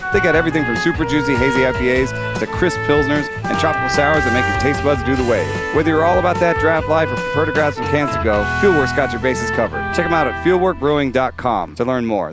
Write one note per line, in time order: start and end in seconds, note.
0.00 0.48 F#4
0.49 0.98 G#4
0.99 1.96 A#4
1.96 2.45 B4
2.45 3.42 A4
3.42 5.36 G4
5.36 5.82 A4
5.82 6.31 G4
6.32 6.79 A4
6.79 7.75 B4
7.75 7.99 A4
8.00 8.24 E4
8.25 9.21 F#4
9.21 9.69 A4
9.72 10.68 G4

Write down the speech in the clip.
They got everything from super juicy, hazy IPAs to crisp Pilsners and tropical sours that make your taste buds do the wave. Whether you're all about that draft life or prefer to grab some cans to go, Fieldwork's got your bases covered. Check them out at fieldworkbrewing.com to learn more.